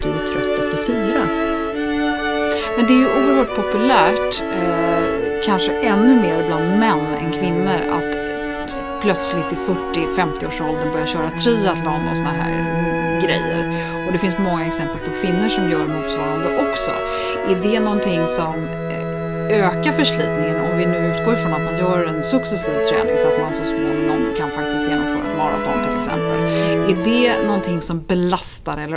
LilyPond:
<<
  \new Staff \with { instrumentName = "violin" } { \time 4/4 \tempo 4 = 69 d''4 e''4 fis''4 e''4 | d''4 e''4 fis''2~ | fis''1~ | fis''4 gis''2.~ |
gis''4~ gis''16 fis''4 e''4.~ e''16~ | e''16 dis''4 e''2~ e''8.~ | e''1 | fis''4 e''4 d''4 cis''4 | }
  \new Staff \with { instrumentName = "violin" } { \time 4/4 a'2~ a'8 d''8 cis''4 | b'4 a'2.~ | a'2 cis''4 fis'4 | b'1~ |
b'2~ b'16 cis''4.~ cis''16~ | cis''16 b'2.~ b'8.~ | b'2 cis''8 b'8 a'4~ | a'4 b'4 a'8 gis'8 a'4 | }
  \new Staff \with { instrumentName = "viola" } { \time 4/4 fis'4 e'4 d'8 a'4 g'8 | fis'4 e'4 d'2~ | d'2 cis'2 | dis'4 e'2.~ |
e'4~ e'16 fis'4 gis'4 fis'8.~ | fis'4~ fis'16 gis'2~ gis'8.~ | gis'2 a'4 e'4 | d'4. b8 e'2 | }
  \new Staff \with { instrumentName = "cello" } { \time 4/4 d'4 cis'4 d'4 a4 | b4 cis'4 d'2 | d4 d'4 ais2 | b4 e2.~ |
e16 e'4 dis'4 cis'4 ais8.~ | ais16 b4 e2~ e8.~ | e2 a8 b8 cis'4 | d'4 gis4 e4 a4 | }
>>